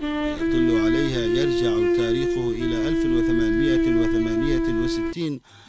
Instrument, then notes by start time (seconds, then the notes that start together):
viola
0.00 D4
0.39 E4
1.12 F4
2.58 E4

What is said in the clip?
ويطل عليها يرجع تاريخه إلى 1868